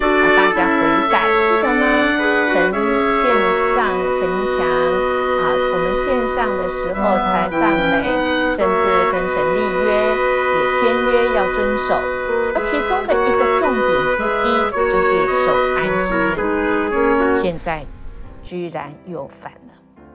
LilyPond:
<<
  \new Staff \with { instrumentName = "oboe" } { \time 4/4 \tempo 4 = 110 d''4 e''2 fis''4~ | fis''4 e''2 dis''4~ | dis''1~ | dis''8. e''4 g''4 fis''4 e''16~ |
e''8. dis''2.~ dis''16~ | dis''2. e''4 | fis''8 e''8 dis''4 e''4 cis''4 | dis''4 cis''4 b'4 cis''4 | }
  \new Staff \with { instrumentName = "trumpet" } { \time 4/4 a'2 cis''4 d''4 | b'4 cis''2 b'4~ | b'1~ | b'2.~ b'8. cis''16~ |
cis''8. b'2.~ b'16~ | b'1 | cis''4 b'2 cis''4~ | cis''8 b'4 ais'8 gis'4. fis'8 | }
  \new Staff \with { instrumentName = "clarinet" } { \time 4/4 fis'4 e'4 a'2 | gis'8 fis'8 gis'4 fis'2~ | fis'1~ | fis'8. b4 e'8 cis'8 dis'4 fis'16~ |
fis'1~ | fis'2. gis'4 | fis'2 gis'4 fis'4~ | fis'4. e'8 dis'4 cis'4 | }
  \new Staff \with { instrumentName = "bassoon" } { \time 4/4 d'4 cis'4 a4 d'4~ | d'4 cis'4 ais4 b4~ | b1~ | b8. g8 fis8 e4 b4 ais16~ |
ais8. b2.~ b16~ | b2~ b8 ais8 gis4 | ais4 b4 gis4 ais4 | b4 fis4 gis4 ais4 | }
>>